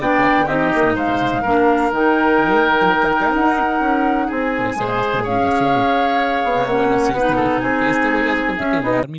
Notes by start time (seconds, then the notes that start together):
0.00 B3 D4 D5 G5
0.45 C4 D#4 G4 D#5
0.74 A#3
0.95 G#3 C5 F5
1.42 A#3 D4 A#4
1.91 D#3 D#4 G5
3.33 D#4 F#5
3.80 C#4
4.27 C4 G#4 G#5
4.75 G#3 G#4 C5
5.23 C#4 C#5 F5
6.43 B3
6.66 A#3 C#4 F#5
7.12 B3 D#4 B4
7.36 A4
7.59 C4 G#4 G#5
8.57 C#4 E5
8.81 B3 D#4 D#5